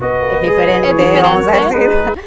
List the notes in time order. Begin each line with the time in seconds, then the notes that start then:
0.00 B3 F#4 B4 D#5
0.21 A#3
0.44 G#3 G#4
0.68 F#3
0.89 E3 C#5
1.28 F#3 F#4 A#4
1.71 G#3 D#4 G#4 B4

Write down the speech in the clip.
es diferente, Es diferente. vamos a decir.